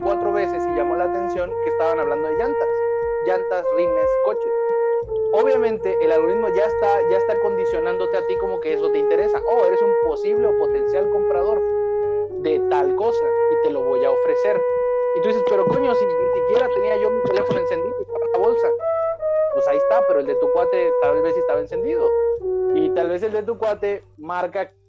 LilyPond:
\new Staff \with { instrumentName = "horn" } { \time 4/4 \tempo 4 = 83 f'2 ais'2~ | ais'4 c''4 ais'4 a'4 | ais'1 | gis'4 ais'4 gis'2~ |
gis'4 fis'4 ais'4 b'4~ | b'1~ | b'4 ais'4 e''8 dis''8 cis''4 | b'2 ais'4 fis'4 | }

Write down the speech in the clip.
cuatro veces y llamó la atención que estaban hablando de llantas, llantas, rines, coches. Obviamente el algoritmo ya está, ya está condicionándote a ti como que eso te interesa. Oh, eres un posible o potencial comprador de tal cosa y te lo voy a ofrecer. Y tú dices, pero coño, si ni siquiera tenía yo mi teléfono encendido, estaba en la bolsa. Pues ahí está, pero el de tu cuate tal vez estaba encendido. Y tal vez el de tu cuate marca